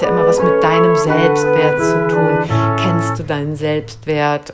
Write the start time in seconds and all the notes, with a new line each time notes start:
0.00 G#3 B3 B4 D5
0.38 A3 C#4 C#5
0.71 E4 A4
1.03 D3 F#4 B4
1.42 B3
1.77 E3 E4 G#4
2.13 D4
2.48 A2 C#4 E4 A4